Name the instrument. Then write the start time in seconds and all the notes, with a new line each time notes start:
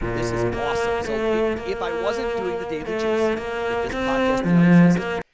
cello
0.01 A#2
0.52 A#3
1.05 A3
1.57 A#3
2.85 A3
3.37 A#3
3.92 C4
4.43 F3
4.97 A#3